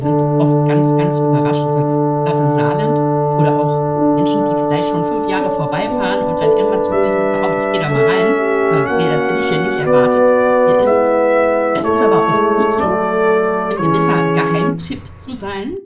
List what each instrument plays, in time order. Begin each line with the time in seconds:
0.00 tuba D3, trombone D4, horn A4, trumpet F#5
3.98 tuba D4
5.38 tuba C#4
5.90 tuba B3, horn B4
6.40 tuba A3
6.90 tuba G3, trumpet E5
7.87 tuba A3, trombone C#4, horn A4
8.38 horn G4
8.86 tuba A#3, horn F#4, trumpet F#5
9.83 trombone B3, tuba B3, trumpet D5
10.82 tuba G#3, horn E4, trumpet E5
11.81 trombone A3, tuba A3, trumpet C#5
12.30 tuba G#3
12.79 tuba F#3, horn A4, trumpet D5
13.76 tuba E3, trombone C#4, horn G#4, trumpet C#5